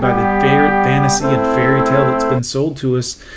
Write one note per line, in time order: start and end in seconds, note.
0.00 1.18 G3
0.00 1.20 B3
0.00 1.21 G4
1.18 2.38 A3
1.18 2.39 C4
1.18 2.39 E4
1.18 2.39 C5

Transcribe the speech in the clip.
by the favorite fantasy and fairy tale that's been sold to us